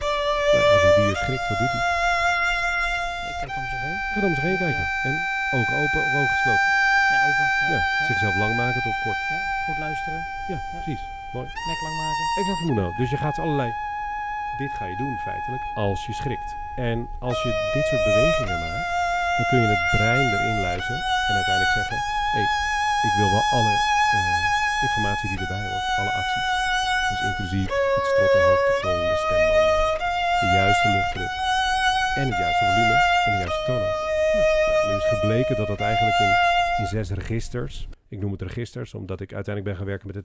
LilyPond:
\new Staff \with { instrumentName = "violin" } { \time 4/4 \tempo 4 = 52 d''4 f''2 g''4~ | g''1~ | g''2 ais''4 gis''4~ | gis''2. dis''4 |
f''2 fis''4 gis''4~ | gis''2 fis''2 | cis''4 dis''4 f''4 fis''4 | f''4 dis''2 f''4 | }